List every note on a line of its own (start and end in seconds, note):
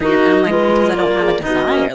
0.00 0.45 D#4
0.00 0.47 F#4
0.00 0.49 A#4
0.00 0.95 D#5
0.45 0.92 G#3
0.45 1.41 F4
0.45 0.97 B4
0.92 1.40 A#3
0.92 1.19 A#4
0.92 1.41 D5
1.19 1.43 G#4
1.41 1.68 B3
1.41 1.64 D#4
1.41 1.88 D#5
1.47 1.88 F#4
1.66 1.88 A#3
1.66 1.88 C#4